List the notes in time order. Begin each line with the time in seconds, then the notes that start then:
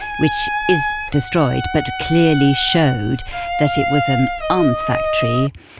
0.00 G#5
1.12 F#5
3.31 F5
4.40 D#5